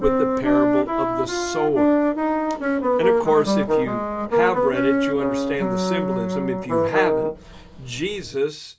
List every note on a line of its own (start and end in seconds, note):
0.00 0.43 C4
0.43 0.86 D4
0.86 1.27 E4
1.27 1.70 F4
1.74 2.15 D4
2.15 2.58 D#4
2.60 2.81 C#4
2.81 3.00 B3
3.00 3.22 A#3
3.24 3.45 G#3
3.45 3.67 G3
3.67 3.85 D#3
3.85 4.28 G#3
4.30 4.51 A#3
4.53 4.71 B3
4.71 5.15 C#4
5.17 5.59 C#3
5.59 6.67 F#3
6.68 6.89 E3
6.90 7.33 D#3